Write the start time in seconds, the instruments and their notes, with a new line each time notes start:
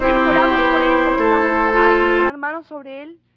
0.00 bassoon C4, clarinet E4, oboe G4, flute C5
0.55 bassoon B3
1.18 bassoon A3, oboe A4
1.73 clarinet F4